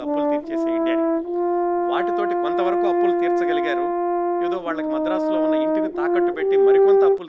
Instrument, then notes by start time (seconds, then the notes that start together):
horn
0.00 D4
0.42 E4
1.23 F4
4.65 D#4
5.92 F4
6.37 G4